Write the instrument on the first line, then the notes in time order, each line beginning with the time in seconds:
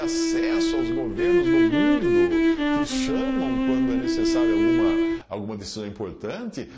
viola
0.01 E4
1.16 F4
1.45 E4
1.70 D4
2.01 F4
2.30 E4
2.57 D4
2.89 C4
4.03 E4